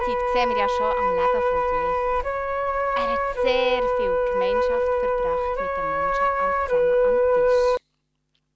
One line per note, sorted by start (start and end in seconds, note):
0.00 2.22 B4
2.23 3.34 C#5
3.35 5.56 B4
5.56 6.67 C#5
6.68 7.77 B4